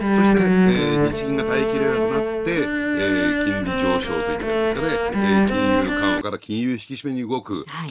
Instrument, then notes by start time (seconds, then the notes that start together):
cello
0.00 G3
0.38 F#3
0.75 D3
1.10 A3
2.55 D4
3.66 C4
4.03 A#3
4.41 A3
4.76 A#3
5.13 G3
5.49 C4
5.87 D4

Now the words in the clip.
そして、えー日銀が耐えきれなくなって、えー金利上昇といったらいいんですかね、えー金融緩和から金融引き締めに動く、はい。